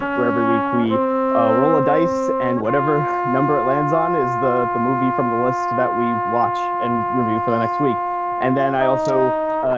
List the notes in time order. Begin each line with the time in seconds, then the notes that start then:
0.00 C#4
0.88 C4
2.65 F4
8.79 D#4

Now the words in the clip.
where every week we uh, roll a dice, and whatever number it lands on is the the movie from the list that we watch and review for the next week. And then I also uh,